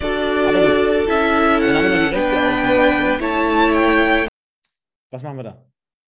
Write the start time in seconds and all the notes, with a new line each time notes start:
0.00 D4 F#4 A4 D5
1.06 C#4 E4 E5
1.60 F#5
2.11 B3 D4 B4 G5
3.19 A3 E4 C#5 A5
3.74 G5